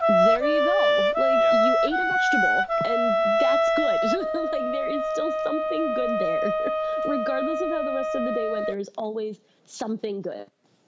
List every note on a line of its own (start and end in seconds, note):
0.00 0.38 E5
0.39 1.14 D5
1.14 1.90 E5
1.90 2.66 F#5
2.68 4.18 E5
4.18 8.73 D#5